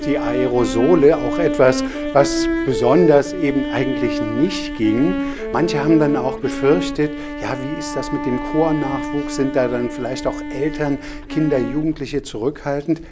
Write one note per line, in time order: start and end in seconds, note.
0.00 0.53 D4
0.53 1.07 C4
1.10 1.62 D4
1.62 1.88 C4
1.92 2.17 D4
2.17 2.69 E4
2.69 3.22 A4
3.22 4.82 D4
4.82 5.36 C#4
5.37 6.43 A3
6.43 6.96 C#4
7.00 11.27 D4
11.27 11.81 C#4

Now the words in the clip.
die Aerosole auch etwas, was besonders eben eigentlich nicht ging. Manche haben dann auch befürchtet, ja, wie ist das mit dem Chornachwuchs? Sind da dann vielleicht auch Eltern, Kinder, Jugendliche zurückhaltend?